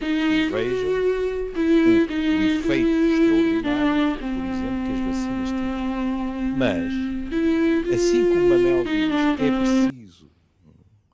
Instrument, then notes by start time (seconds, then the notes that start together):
viola
0.01 D#4
0.50 F#4
1.55 E4
2.09 D#4
2.63 E4
3.63 D4
4.20 C4
7.31 E4
7.84 F4
8.85 D#4
9.10 D4
9.37 C4